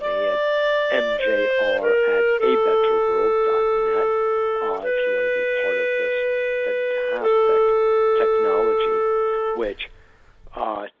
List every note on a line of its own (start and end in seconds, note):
0.00 1.19 D5
1.19 1.79 C5
1.81 2.39 A#4
2.39 4.79 A4
4.82 7.21 B4
7.21 9.61 A4